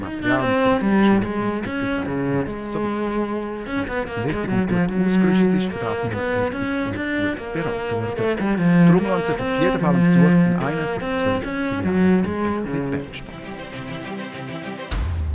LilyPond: \new Staff \with { instrumentName = "cello" } { \time 4/4 \tempo 4 = 147 dis'8 d'8 c'4 g4 gis4 | cis'4 cis4 gis2~ | gis4 cis'8 b8 ais8 gis8 fis8 f8 | fis2 ais4 b4 |
cis'4 d'4 ais2 | a8 g8 f4 ais4 c'4 | f2 ais4 c'4 | cis'4 fis4 gis4 cis4 | }